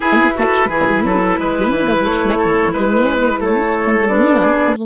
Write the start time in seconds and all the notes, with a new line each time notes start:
0.00 E4 G#4 B4
0.34 F#4 A4
0.69 E3 E4 G#4
1.03 F#3 A4
1.38 G#3 B4
1.69 E3
2.04 A3 C#5
2.37 A4
2.72 G#3 B4
3.39 A3 A4 C#5
4.07 B3 D4 D5
4.41 G#4